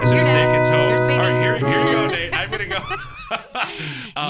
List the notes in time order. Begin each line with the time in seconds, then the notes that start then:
0.00 B2 D#4 F#4 B4
1.60 C#3 C#4 E4 G#4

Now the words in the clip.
as soon Here, as Dad. Nate gets home. All right, here here you go, Nate. I'm gonna go.